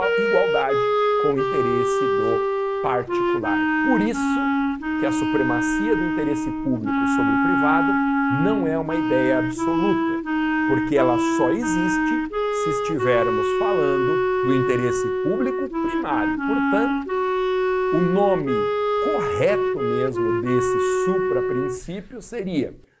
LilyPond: \new Staff \with { instrumentName = "clarinet" } { \time 4/4 \tempo 4 = 88 ais'4 gis'4 g'2~ | g'8 f'8 dis'4 cis'4 dis'4~ | dis'2 cis'2~ | cis'4 dis'4 e'4 dis'4 |
e'4 dis'4 gis'4 fis'4~ | fis'2. e'8 dis'8 | cis'4 fis'2 gis'4~ | gis'8 fis'8 gis'8 f'8 fis'2 | }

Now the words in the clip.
igualdade com o interesse do particular. Por isso que a supremacia do interesse público sobre o privado não é uma ideia absoluta, porque ela só existe se estivermos falando do interesse público primário. Portanto, o nome correto mesmo desse supra-princípio seria